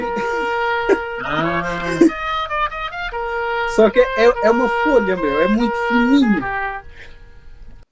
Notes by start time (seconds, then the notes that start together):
0.00 A#4
1.24 D#5
1.43 C#5
1.63 C5
2.07 D#5
2.48 D5
2.70 D#5
2.91 F5
3.11 A#4
3.93 C5
4.34 A#4
5.16 C5
5.58 A#4
6.21 G#4
6.40 G4